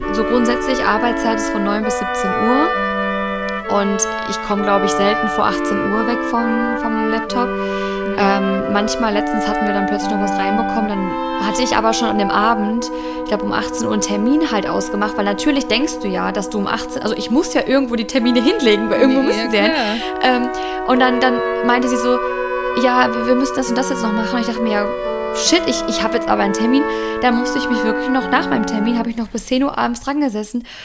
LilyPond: <<
  \new Staff \with { instrumentName = "flute" } { \time 4/4 \tempo 4 = 66 d''4 e''4 fis''4 e''4~ | e''4 fis''4 d''2~ | d''4 e''4 fis''4 g''4 | a''4 g''4 fis''2~ |
fis''1 | gis''2 fis''4 e''4 | d''8 cis''8 d''4 cis''4 d''4 | e''4 cis''4 b'4 a'4 | }
  \new Staff \with { instrumentName = "oboe" } { \time 4/4 a'2 d''2 | cis''4 d''4 a'4 g'8 a'8 | b'4 c''8 b'8 a'4 b'4 | c''4 b'2.~ |
b'1~ | b'2. cis''4 | b'2 ais'4 b'4~ | b'4 a'4 fis'2 | }
  \new Staff \with { instrumentName = "clarinet" } { \time 4/4 fis'4 e'4 b'2 | a'2 f'8 e'8 d'4 | g'2 d'2 | e'2 dis'2~ |
dis'1 | e'2 fis'2~ | fis'1 | e'2 d'4 cis'4 | }
  \new Staff \with { instrumentName = "bassoon" } { \time 4/4 d'4 cis'4 b8 a8 g4 | a4 d4 d'8 c'8 b8 a8 | g4 c'4 d'4 g4 | c'4 b2.~ |
b1 | e'2 dis'4 ais4 | b2 fis4 b8 a8 | gis4 a4 b4 fis4 | }
>>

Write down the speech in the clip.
so grundsätzlich Arbeitszeit ist von 9 bis 17 Uhr. Und ich komme, glaube ich, selten vor 18 Uhr weg vom, vom Laptop. Ja. Ähm, manchmal, letztens hatten wir dann plötzlich noch was reinbekommen. Dann hatte ich aber schon an dem Abend, ich glaube um 18 Uhr, einen Termin halt ausgemacht, weil natürlich denkst du ja, dass du um 18, also ich muss ja irgendwo die Termine hinlegen, weil irgendwo müssen sie ja. Ähm, und dann, dann meinte sie so, ja, wir müssen das und das jetzt noch machen. Und ich dachte mir, ja, shit, ich, ich habe jetzt aber einen Termin. Da musste ich mich wirklich noch, nach meinem Termin, habe ich noch bis 10 Uhr abends dran gesessen.